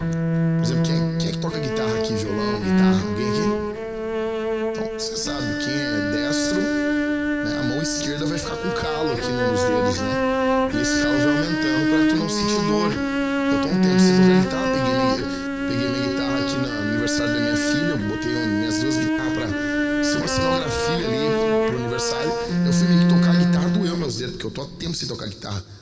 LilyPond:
\new Staff \with { instrumentName = "cello" } { \time 4/4 \tempo 4 = 80 e2 a4 gis8 fis8 | gis4 a2 d'4~ | d'2.~ d'16 ais8.~ | ais16 b4 c'4 d'4 dis'8.~ |
dis'16 gis4 cis'4 fis4 c'8.~ | c'16 cis'2 d'4.~ d'16 | dis'2 d'4 c'8 ais8 | a4 ais4 f2 | }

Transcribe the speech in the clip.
Por exemplo, quem, quem é que toca guitarra aqui? Violão, guitarra? Alguém aqui? Então, você sabe, quem é destro, né, a mão esquerda vai ficar com calo aqui no, nos dedos, né? E esse calo vai aumentando para tu não sentir dor. Eu tô um tempo sem tocar guitarra, peguei minha, peguei minha guitarra aqui no aniversário da minha filha, eu botei minhas duas guitarras para ser uma cenografia ali pro aniversário. Eu fui meio que tocar a guitarra, doeu meus dedos, porque eu tô há tempo sem tocar guitarra.